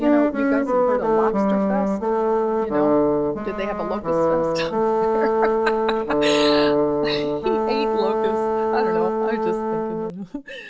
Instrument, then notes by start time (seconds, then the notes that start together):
bassoon
0.00 D4
0.32 C#4
0.65 B3
1.01 A3
1.32 G3
1.99 A3
2.68 D3
3.34 G#3
4.02 E3
4.70 A3
6.06 D3
7.41 A3